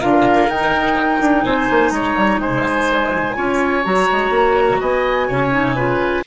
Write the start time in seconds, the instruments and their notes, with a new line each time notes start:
0.00 bassoon D4, clarinet F4, oboe A#4, flute F5
0.48 bassoon D#4, clarinet D#4, flute G5
1.20 bassoon D4
1.44 bassoon C4, oboe C5, flute G#5
1.70 bassoon A#3
1.90 bassoon G#3, oboe C#5, flute A#5
2.17 bassoon G3
2.39 bassoon G#3, oboe C5, flute G#5
3.34 bassoon C#4, clarinet F4, oboe C#5
3.83 bassoon F#3, clarinet F#4, flute A#5
4.12 bassoon G#3
4.29 bassoon A#3
4.79 bassoon B3, oboe D#5, flute G#5
5.27 bassoon C#4, oboe C#5
5.51 clarinet D#4
5.75 bassoon C#3, clarinet F4, oboe B4